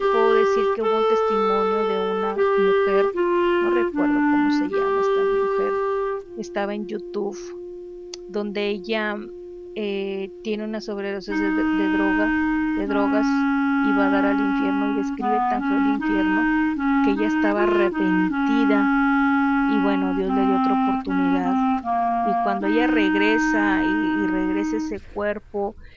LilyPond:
\new Staff \with { instrumentName = "clarinet" } { \time 4/4 \tempo 4 = 77 g'4 a'2 g'4 | f'4 d'4 g'2 | f'1~ | f'2~ f'8 dis'4.~ |
dis'8 cis'2. b8 | cis'8 dis'4 cis'8 dis'8 f'8 dis'8 cis'8~ | cis'2 c'4 cis'8 c'8 | ais4 dis'2. | }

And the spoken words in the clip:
puedo decir que hubo un testimonio de una mujer, no recuerdo cómo se llama esta mujer, estaba en YouTube, donde ella eh, tiene una sobredosis de, de droga, de drogas, va a dar al infierno, y describe tan feo el infierno que ella estaba arrepentida, y bueno, Dios le dio otra oportunidad y cuando ella regresa y, y, regresa ese cuerpo,